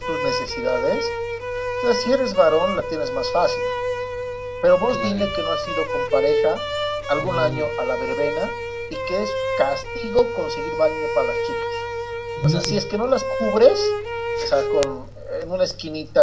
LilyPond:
\new Staff \with { instrumentName = "violin" } { \time 4/4 \tempo 4 = 128 b'4 ais'2 b'4~ | b'4 cis''4 b'2~ | b'2 cis''4 d''4 | cis''8 b'8 a'4 d''4 cis''8 b'8 |
ais'2. c''4~ | c''4 ais'2.~ | ais'1 | c''4 gis'4 ais'4 gis'4 | }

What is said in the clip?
tus necesidades. O sea, si eres varón, la tienes más fácil. Pero vos Claro. dime que no has ido con pareja algún año a la verbena y que es castigo conseguir baño para las chicas. O sea, si es que no las cubres, o sea, con, en una esquinita